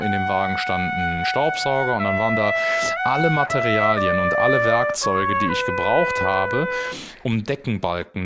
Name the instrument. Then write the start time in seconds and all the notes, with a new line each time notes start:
trumpet
0.00 F#5
1.99 E5
2.96 F#5
3.48 E5
3.95 D5
5.01 C#5
5.48 B4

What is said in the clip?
in dem Wagen stand ein Staubsauger und dann waren da alle Materialien und alle Werkzeuge, die ich gebraucht habe, um Deckenbalken